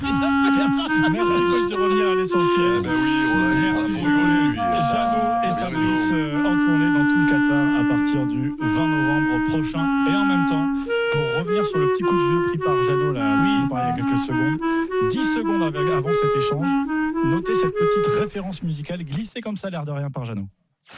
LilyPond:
\new Staff \with { instrumentName = "clarinet" } { \time 4/4 \tempo 4 = 105 cis'4. dis'8 f'4 fis'4 | f'4 dis'2 d'4 | ais2 dis'4 d'4~ | d'2. dis'4~ |
dis'4 cis'2 ais'4 | gis'8 fis'8 f'4 fis'4 cis'4 | b8 cis'8 dis'8 e'8 fis'8 dis'8 e'8 fis'8 | gis'4 cis'8 dis'8 e'8 fis'8 gis'4 | }